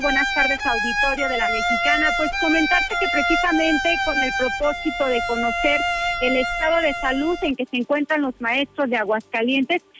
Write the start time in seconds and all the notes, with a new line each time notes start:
0.00 G5
0.59 G#5
1.17 F5
2.31 G5
2.90 F5
3.46 G5
4.63 F5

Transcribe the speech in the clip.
Buenas tardes, auditorio de la Mexicana. Pues comentarte que precisamente con el propósito de conocer el estado de salud en que se encuentran los maestros de Aguascalientes,